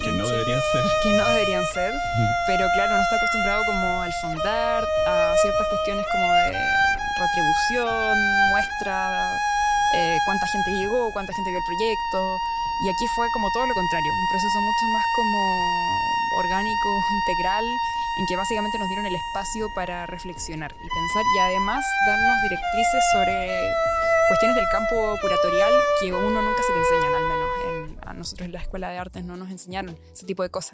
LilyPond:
\new Staff \with { instrumentName = "violin" } { \time 4/4 \tempo 4 = 69 dis''2 f''2~ | f''4 dis''2 f''8 g''8 | gis''4 g''4 gis''2~ | gis''4 ais''2.~ |
ais''1~ | ais''1 | b''4 g''4 f''4 e''4~ | e''4 d''4 b'2 | }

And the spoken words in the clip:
Que no deberían ser. Que no deberían ser, pero claro, no está acostumbrado como al fondar, a ciertas cuestiones como de retribución, muestra eh, cuánta gente llegó, cuánta gente vio el proyecto. Y aquí fue como todo lo contrario, un proceso mucho más como orgánico, integral, en que básicamente nos dieron el espacio para reflexionar y pensar y además darnos directrices sobre cuestiones del campo curatorial que a uno nunca se le enseñan, al menos en, a nosotros en la Escuela de Artes no nos enseñaron ese tipo de cosas.